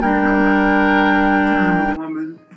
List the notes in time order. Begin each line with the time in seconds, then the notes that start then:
0.00 G3 D4 A#4 G5